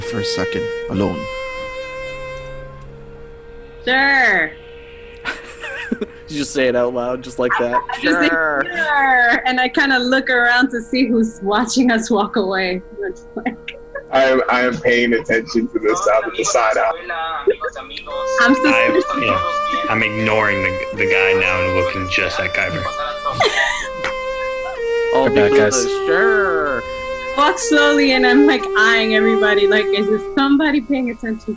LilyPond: \new Staff \with { instrumentName = "viola" } { \time 4/4 \tempo 4 = 63 ais'4 c''2 ais'4~ | ais'1~ | ais'1~ | ais'1~ |
ais'2. c''4 | d''4 c''4 ais'8 c''8 d''4~ | d''4 c''4 ais'8 gis'8 g'4 | c''4 ais'8 gis'8 g'2 | }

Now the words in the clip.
for a second, alone?" Sure. You just say it out loud, just like that. I just Sure. sure. And I kind of look around to see who's watching us walk away. I'm like, I am I am paying attention to this uh, out of the side out. I'm I, suspicious. yeah, I'm ignoring the the guy now and looking just at Kyber. All We're back, because of guys. the sure. I walk slowly and I'm like eyeing everybody. Like, is there somebody paying attention